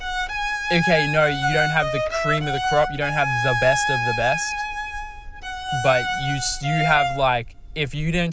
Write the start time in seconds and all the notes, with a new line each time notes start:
0.00 F#5
0.28 G#5
1.20 F#5
1.79 D#5
2.10 E5
2.40 F#5
3.00 G#5
5.41 F#5
6.62 F5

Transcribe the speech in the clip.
okay, no, you don't have the cream of the crop, you don't have the best of the best, but you you have like if you don't